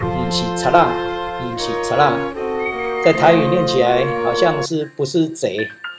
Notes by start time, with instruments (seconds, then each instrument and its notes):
0.00 double bass F3, saxophone F4, horn A4, oboe C5
0.79 double bass F4
1.55 double bass D#4, horn A#4, oboe C#5
1.97 double bass C#4
2.33 double bass C4, saxophone F#4, horn A4, oboe D#5
2.71 double bass A#3, horn A#4
3.11 double bass A3, saxophone F4, horn C5
3.88 double bass A#3, horn A#4, oboe C#5